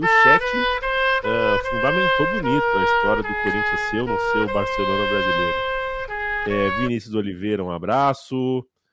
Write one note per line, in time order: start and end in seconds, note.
0.02 0.40 A4
0.40 0.80 B4
0.81 1.22 C5
1.23 1.63 B4
1.63 2.43 C5
2.43 3.22 A#4
3.22 4.03 G#4
4.06 4.46 A#4
4.46 6.08 C5
6.08 6.49 G#4
6.49 6.89 C#5